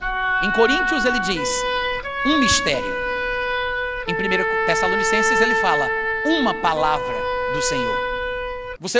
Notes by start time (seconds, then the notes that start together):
0.00 F#4
1.35 B4
2.03 C#5
2.72 B4
4.06 A4
6.76 B4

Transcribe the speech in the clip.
Em Coríntios ele diz um mistério. Em 1 Tessalonicenses ele fala uma palavra do Senhor. Você